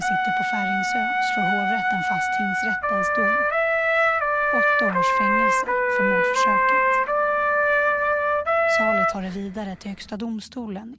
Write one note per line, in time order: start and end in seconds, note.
0.00 2.82 F#5
2.82 3.51 D5
3.51 4.20 E5
4.20 4.91 D5
4.94 5.65 C5
5.67 6.35 B4
6.35 7.05 C5
7.07 8.45 D5
8.45 9.15 E5